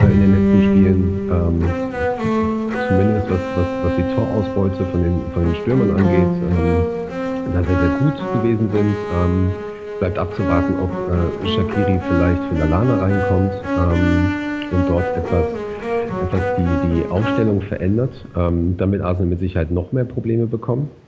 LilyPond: \new Staff \with { instrumentName = "double bass" } { \time 4/4 \tempo 4 = 110 g2. c'8 b8 | a4 b4 c'2~ | c'2 gis8 g8 f4 | ais4 c'4 cis'4 fis4 |
gis2. cis'4 | fis8 gis8 a8 b8 cis'4 d'8 cis'8 | b4 cis'8 d'4. cis'8 b8 | ais8 gis8 ais8 fis8 b8 cis'8 gis8 cis'8 | }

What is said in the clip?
äh, in den letzten Spielen ähm, zumindest was, was, was die Torausbeute von den, von den Stürmern angeht, ähm, da sehr, sehr gut gewesen sind. Ähm, bleibt abzuwarten, ob äh, Shakiri vielleicht für Lalana reinkommt ähm, und dort etwas, etwas die, die Aufstellung verändert, ähm, damit Arsenal mit Sicherheit noch mehr Probleme bekommen.